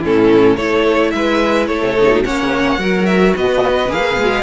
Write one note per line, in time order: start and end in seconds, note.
0.00 0.57 A2
0.00 0.58 C#4
0.00 0.55 E4
0.00 0.56 A4
0.56 1.12 A3
0.56 1.95 E4
0.56 1.11 A4
0.56 1.11 C#5
1.11 1.68 G#3
1.11 1.68 B4
1.11 1.66 E5
1.67 2.23 A3
1.67 2.23 A4
1.67 2.22 C#5
1.98 2.25 D#4
2.24 2.78 A#3
2.24 2.78 C#4
2.24 2.79 C#5
2.24 3.05 F#5
2.78 3.33 F#3
2.78 3.88 F#4
2.78 3.34 A#4
3.05 3.33 E5
3.35 3.88 B3
3.35 4.42 B4
3.35 3.91 D#5
3.88 4.16 A#3
3.88 4.42 G#4
3.88 4.42 F5
4.17 4.42 G#3